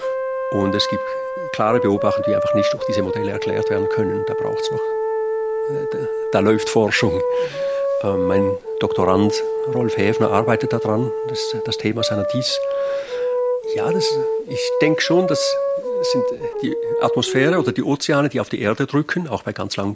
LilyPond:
\new Staff \with { instrumentName = "horn" } { \time 4/4 \tempo 4 = 108 c''2. b'8 cis''8 | d''4 c''8 ais'8 a'2~ | a'1~ | a'8 b'4 cis''4 b'4 a'8~ |
a'1~ | a'4. d''4 cis''4 b'8~ | b'8 a'4. b'4 cis''4~ | cis''8 b'4 ais'16 gis'16 ais'4 fis'4 | }